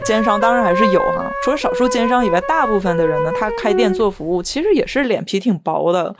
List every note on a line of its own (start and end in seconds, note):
0.00 0.40 C#5
0.40 1.18 C5
1.18 1.59 C#5
1.61 2.40 B4
2.40 2.81 C#5
2.84 3.44 B4
3.45 3.62 A#4
3.62 4.03 F#4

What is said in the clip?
奸商当然还是有哈，除了少数奸商以外，大部分的人呢，他开店做服务，其实也是脸皮挺薄的。